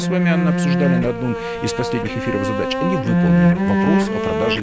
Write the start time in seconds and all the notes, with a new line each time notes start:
0.00 F3
1.04 A#3
2.07 C4
3.05 F3
3.56 G3
4.06 A3